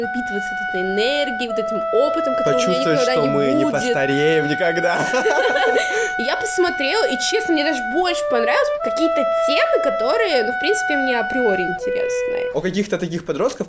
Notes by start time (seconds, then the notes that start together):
0.00 F#5
1.47 E5
3.72 F#5
8.06 D5
8.79 E5
10.29 F#5
11.79 B4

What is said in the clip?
напитываться этой энергией, вот этим опытом, который у меня никогда что не мы не постареем никогда. Я посмотрела, и честно, мне даже больше понравилось какие-то темы, которые, ну, в принципе, мне априори интересны. О каких-то таких подростков,